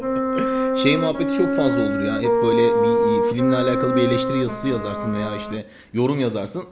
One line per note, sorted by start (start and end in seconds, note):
0.00 1.11 C4
1.12 2.22 C#4
2.22 3.33 A#3
3.36 4.45 C4
4.45 5.57 G#3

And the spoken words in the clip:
şey muhabbeti çok fazla olur ya. Hep böyle bir filmle alakalı bir eleştiri yazısı yazarsın veya işte yorum yazarsın.